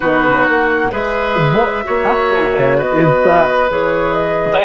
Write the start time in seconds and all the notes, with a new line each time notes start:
0.00 B3 D#4 F#4 B4
0.45 A#3 F#5
0.91 G#3 G#4 B4 E5
1.83 A#3 F#4 C#5
2.77 B3 B4 D#5
3.69 E3 G#4 C#5
4.13 D#5